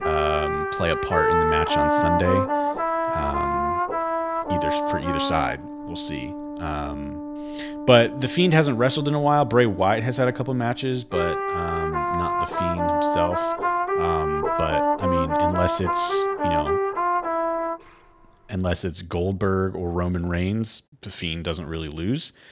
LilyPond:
\new Staff \with { instrumentName = "trombone" } { \time 4/4 \tempo 4 = 108 g'2 a'4 d'4 | c'8 d'8 e'4 f'4 e'4 | d'4 cis'4 d'2~ | d'1~ |
d'1 | g'4. f'4 e'8 d'4 | e'8 f'8 g'4 e'8 d'8 c'8 d'8 | e'8 f'8 g'8 d'8 g'8 f'8 e'4 | }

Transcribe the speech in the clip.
um, play a part in the match on Sunday, um, either for either side. We'll see. Um, but the Fiend hasn't wrestled in a while. Bray Wyatt has had a couple matches, but um, not the Fiend himself. Um, but I mean, unless it's you know, unless it's Goldberg or Roman Reigns, the Fiend doesn't really lose.